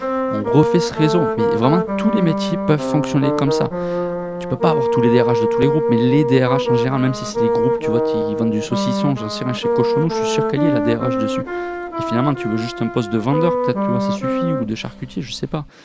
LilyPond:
\new Staff \with { instrumentName = "bassoon" } { \time 4/4 \tempo 4 = 131 c'4 ais4 a4 ais8 a8 | g2 c4 d8 dis8 | f2 ais2~ | ais2 b8 ais8 gis4 |
ais4 dis2 g4 | gis4 ais4 a4 d'4 | c'4 f'4 e'4 f'4~ | f'4 b4 g4 c'4 | }